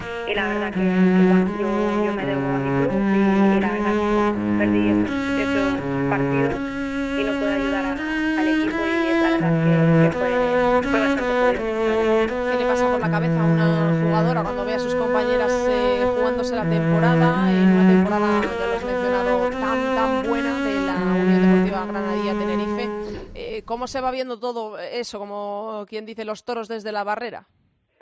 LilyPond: \new Staff \with { instrumentName = "cello" } { \time 4/4 \tempo 4 = 83 ais8 gis8 fis4 gis4 cis4 | g4 gis4 gis,4 cis'4 | cis4 cis'2 dis'4 | e'4 e4 b4 cis'8 b8 |
a4 b4 e2 | b2. e4 | fis4 gis8 ais8 b4 c'4 | cis'4 fis4 gis2 | }